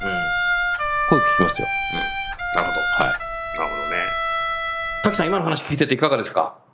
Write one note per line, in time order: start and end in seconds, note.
0.00 0.78 F5
0.78 1.55 D5
1.55 2.35 G5
2.38 3.18 F5
3.19 5.39 E5